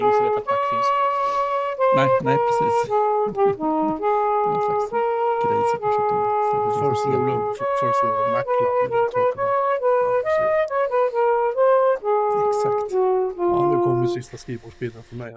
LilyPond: \new Staff \with { instrumentName = "saxophone" } { \time 4/4 \tempo 4 = 135 gis'4 cis''2. | c''4 ais'4. gis'4 g'8 | dis'4 gis'2 ais'4~ | ais'4 gis'2.~ |
gis'4 cis''2 b'4 | ais'8 b'8 cis''4 b'4 dis''4 | cis''8 b'8 ais'4 c''4 gis'4~ | gis'4 fis'4 f'2 | }